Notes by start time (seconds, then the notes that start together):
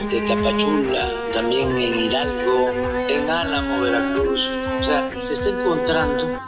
0.00 G#3
0.83 A#3
1.72 B3
3.41 C#4
4.25 C4
5.13 B3